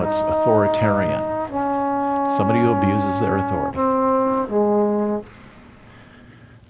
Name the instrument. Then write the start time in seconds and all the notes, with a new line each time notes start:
trombone
0.00 D#4
1.49 C#4
3.73 C4
4.48 G#3